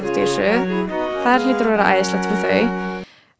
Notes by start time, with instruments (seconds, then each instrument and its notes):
0.00 cello C#3, saxophone F4, violin G#4, clarinet C#5
0.44 cello F#3, saxophone F#4, violin A#4
0.66 saxophone E4, violin G#4
0.87 cello B3, saxophone D#4, violin F#4, clarinet D#5
1.10 cello A#3, saxophone C#4
1.30 cello G#3, saxophone B3, violin G#4, clarinet F5
1.72 cello F#3, saxophone C#4, violin A#4, clarinet F#5